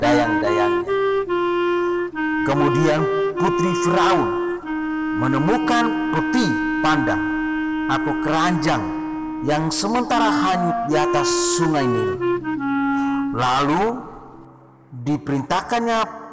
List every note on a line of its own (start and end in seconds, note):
0.01 0.22 D4
0.22 0.43 D#4
0.44 0.84 F4
0.84 1.26 G4
1.26 2.10 F4
2.12 2.52 D#4
2.52 2.94 F4
2.96 3.33 G4
3.33 4.59 F4
4.62 10.08 D#4
10.09 10.49 D4
10.49 10.89 A#3
10.89 11.73 F4
11.75 12.17 F#4
12.17 12.38 F4
12.40 12.55 D#4
12.55 13.39 C#4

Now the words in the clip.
dayang-dayangnya. Kemudian putri Firaun menemukan peti pandang atau keranjang yang sementara hanyut di atas sungai Nil. Lalu diperintahkannya